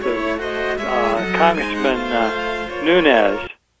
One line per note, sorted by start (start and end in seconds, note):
0.00 0.77 A3
0.00 0.37 E4
0.00 0.38 C#5
0.00 0.39 C#5
0.37 0.76 F#4
0.37 0.77 C5
0.37 0.77 D#5
0.77 1.16 G#3
0.77 1.16 G#4
0.77 1.16 C#5
0.77 1.15 E5
1.15 1.54 F#3
1.15 1.54 A4
1.15 1.54 D#5
1.15 1.54 F#5
1.54 1.91 G#3
1.54 1.92 D#4
1.54 3.09 C5
1.54 1.73 G#5
1.74 1.93 F#5
1.91 2.68 A3
1.91 3.47 F4
1.91 2.69 F5
2.69 3.47 A#3
2.69 3.46 C#5
3.11 3.47 A#4